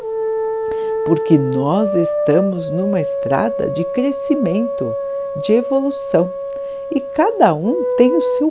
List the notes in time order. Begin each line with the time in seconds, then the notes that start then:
0.00 A4
1.71 D5
2.55 C#5
7.62 B4